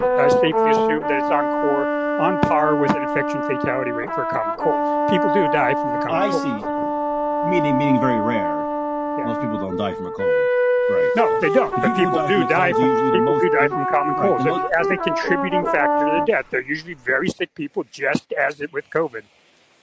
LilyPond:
\new Staff \with { instrumentName = "trombone" } { \time 4/4 \tempo 4 = 118 b4 a4 d'2~ | d'1 | e'4 d'2. | cis'4 d'2.~ |
d'2. a'4 | b'2 a'8 g'8 fis'4~ | fis'4 a'2 fis'4~ | fis'4 g'8 e'8 cis'8 d'16 e'16 d'4 | }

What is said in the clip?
uh, safely assume that it's on core, on par with an infection fatality rate for a common cold. People do die from the common I cold. I see. Meaning, meaning very rare. Yeah. Most people don't die from a cold. Right. No, they don't. But people, people do die from, people most, do die from common right, colds most, as a contributing factor to the right. death. They're usually very sick people, just as it with COVID.